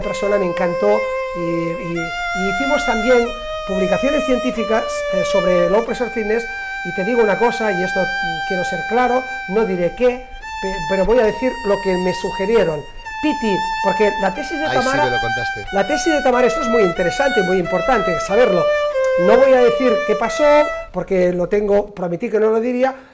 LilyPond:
\new Staff \with { instrumentName = "violin" } { \time 4/4 \tempo 4 = 92 c''2. f''4~ | f''4 dis''2 d''4~ | d''4 g''2.~ | g''1 |
a''4 ais''2. | a''2 g''2 | fis''4 e''4 fis''4 e''4 | d''4 c''4 d''4 e''4 | }